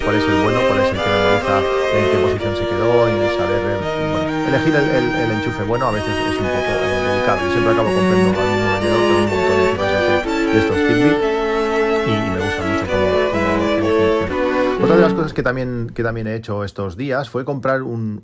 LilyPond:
<<
  \new Staff \with { instrumentName = "violin" } { \time 4/4 \tempo 4 = 126 dis''2 f''4 dis''4~ | dis''4 d''2. | dis''4 g''2. | ais''4. gis''2~ gis''8~ |
gis''8 ais''4 a''4 ais''4 a''8~ | a''8 g''4 a''8 g''8 fis''4 e''8~ | e''2 fis''8 e''8 d''4 | e''8 d''8 cis''4 b'4 a'4 | }
  \new Staff \with { instrumentName = "violin" } { \time 4/4 ais'4 c''4 d''4 c''4~ | c''4 ais'2.~ | ais'1~ | ais'8 dis''2. cis''8~ |
cis''4. d''2 cis''8~ | cis''8 d''4 a'2~ a'8~ | a'2. b'4~ | b'4 a'4 fis'2 | }
  \new Staff \with { instrumentName = "viola" } { \time 4/4 g'2 gis'4 g'4 | fis'4 f'2. | dis'1~ | dis'8 fis'2. f'8~ |
f'8 fis'2 f'4 fis'8~ | fis'8 g'8 f'8 e'4 d'4 cis'8~ | cis'2 d'8 e'8 fis'4 | e'2 d'4 cis'4 | }
  \new Staff \with { instrumentName = "cello" } { \time 4/4 dis'4 c'4 b4 c'8 ais8 | a4 ais2. | dis1~ | dis8 dis'4 b8 ais8 b4 cis'8~ |
cis'8 fis4 b8 ais8 gis4 a8~ | a8 b4 cis'4 d'4 a8~ | a2 d'8 cis'8 b8 a8 | gis4 a4 b4 fis4 | }
>>